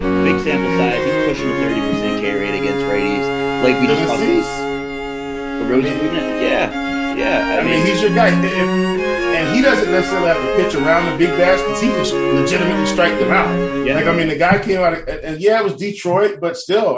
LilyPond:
<<
  \new Staff \with { instrumentName = "violin" } { \time 4/4 \tempo 4 = 134 fis'4 ais'4 c''4 cis''8. dis''16~ | dis''4 f''2.~ | f''1~ | f''4 dis''2 f''4 |
g''4 gis''2 ais''4 | gis''4 fis''4 f''4 dis''4 | fis''4 f''4 dis''4 cis''4 | dis''8 cis''8 c''4 cis''4 dis''4 | }
  \new Staff \with { instrumentName = "violin" } { \time 4/4 cis'4 fis'2 f'4 | gis'1~ | gis'1~ | gis'1 |
ais'4 c''4 cis''2 | c''8 cis''8 dis''8 c''8 gis'8 ais'8 c''4 | ais'4 gis'8 cis''4 c''8 gis'4 | ais'4 gis'2. | }
  \new Staff \with { instrumentName = "viola" } { \time 4/4 ais4 cis'4 dis'4 gis8 cis'8~ | cis'8 c'8 cis'2.~ | cis'1~ | cis'4 dis'2 cis'4~ |
cis'4 dis'4 cis'4 fis'4~ | fis'8 f'8 dis'4 f'8 g'8 gis'4 | cis'8 dis'8 f'16 fis'16 gis'4 fis'8 f'4 | dis'2 cis'2 | }
  \new Staff \with { instrumentName = "cello" } { \time 4/4 fis,4 fis8 f8 dis4 cis4 | gis,4 cis2.~ | cis1 | cis'4 c'2 cis'4 |
ais4 gis4 f4 fis4 | gis8 ais8 c'8 gis8 cis'4 c'8 gis8 | ais8 c'8 cis'4 gis4 cis4 | g4 gis8 fis8 f8 cis8 gis,4 | }
>>